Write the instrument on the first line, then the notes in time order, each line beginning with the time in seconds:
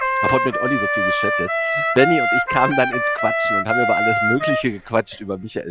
trumpet
0.00 C5
0.52 D5
1.47 E5
1.97 F5
2.47 C5
2.70 G5
2.92 D5
3.17 E5
3.68 F5
4.39 D#5